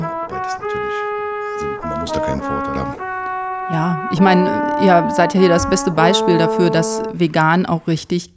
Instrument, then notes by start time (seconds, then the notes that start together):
trombone
0.00 E4
0.30 F#4
0.60 G#4
1.81 E4
2.08 D#4
2.38 C#4
2.98 F#4
4.18 D4
5.35 C#4
5.96 A3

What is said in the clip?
ja, wobei das natürlich, also man muss da keinen Vorurteil haben. Ja, ich meine, ihr seid ja hier das beste Beispiel dafür, dass vegan auch richtig